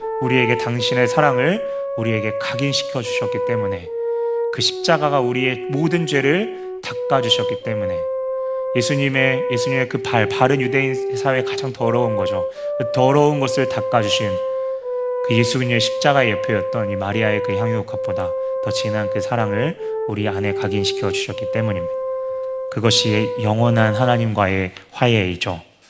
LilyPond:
\new Staff \with { instrumentName = "horn" } { \time 4/4 \tempo 4 = 79 a'4 b'4 cis''2 | b'4 ais'4 fis'2~ | fis'4 b'4 c''2 | b'4 g'2~ g'8 c''8~ |
c''8 d''4 c''2 b'8~ | b'8 c''2 b'4 c''8~ | c''4. b'8 a'8 g'4. | c''2 b'4 c''4 | }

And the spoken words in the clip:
우리에게 당신의 사랑을 우리에게 각인시켜 주셨기 때문에 그 십자가가 우리의 모든 죄를 닦아 주셨기 때문에 예수님의 예수님의 그 발, 발은 유대인 사회에 가장 더러운 거죠. 그 더러운 것을 닦아 주신 그 예수님의 십자가의 예표였던 이 마리아의 그 향유옥합보다 더 진한 그 사랑을 우리 안에 각인시켜 주셨기 때문입니다. 그것이 영원한 하나님과의 화해이죠.